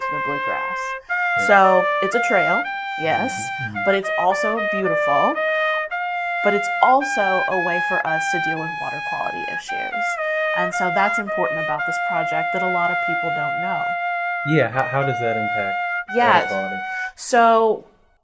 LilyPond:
\new Staff \with { instrumentName = "trumpet" } { \time 4/4 \tempo 4 = 112 c''2 f''4 d''4 | f''4 g''2 f''8 dis''8 | d''8 dis''8 d''4 dis''4 f''4~ | f''4 g''4 gis''4 g''4 |
gis''2 g''8 f''8 dis''4 | f''4 dis''4 f''2~ | f''2.~ f''8 dis''8 | f''2 fis''2 | }